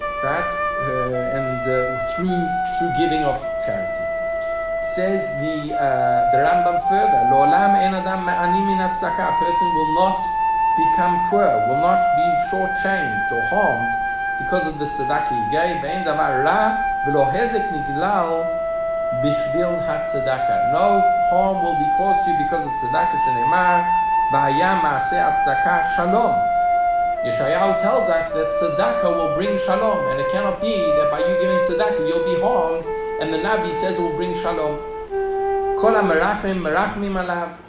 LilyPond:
\new Staff \with { instrumentName = "flute" } { \time 4/4 \tempo 4 = 53 d''4 e''4 fis''4 e''4~ | e''4 f''4 g''4 a''4 | ais''4 a''4 f''4 g''4~ | g''4 gis''4 g''2 |
e''2 f''4 g''4 | a''2 g''4 f''4 | e''4 d''4 c''4 d''8 c''8 | b'4 a'2 g'4 | }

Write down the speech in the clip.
right? Uh, and uh, through through giving of charity. Says the uh, the Rambam further, Lo'olam en adam ma'ani min A person will not become poor, will not be shortchanged or harmed because of the tzedakah he gave. Ve'en davar ra v'lo hezek niglal bishvil ha No harm will be caused to you because of tzedakah shenemar v'hayam ma'aseh tzedakah shalom. Yeshayahu tells us that tzedakah will bring shalom, and it cannot be that by you giving tzedakah you'll be harmed, and the Navi says it will bring shalom. Kol merachim merachmim alav.